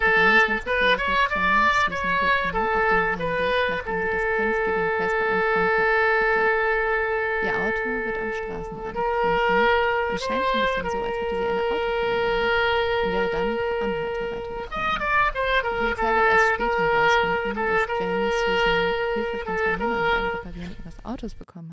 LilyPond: \new Staff \with { instrumentName = "oboe" } { \time 4/4 \tempo 4 = 94 a'4 b'8 cis''8 d''4 cis''4 | a'4 b'4 a'2~ | a'1~ | a'2 ais'2 |
c''4 ais'2.~ | ais'2. dis''8 d''8 | c''8 ais'8 a'4 ais'4. a'8 | ais'2~ ais'8 a'8 ais'4 | }